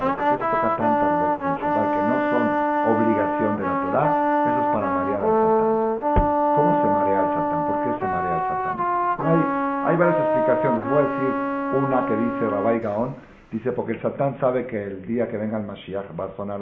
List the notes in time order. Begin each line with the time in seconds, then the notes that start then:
0.00 C#4
0.18 D4
0.40 E4
0.80 D4
1.39 C#4
1.60 D4
3.60 C#4
4.00 D4
4.79 C#4
5.21 A3
6.00 D4
8.00 F#4
8.77 F4
9.21 C#4
10.00 D#4
10.81 C#4